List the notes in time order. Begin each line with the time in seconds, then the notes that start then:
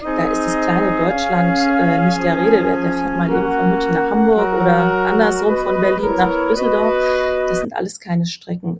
0.00 C4 D#4 G#4 D#5
1.07 C#4 F5
2.16 F3 G#5
3.26 A#3 F#4 F#5
4.35 F#3 F#4 A#4
5.44 B3 B4 D#5
6.01 E4 A#4 C#5
6.55 F#4 B4 D#5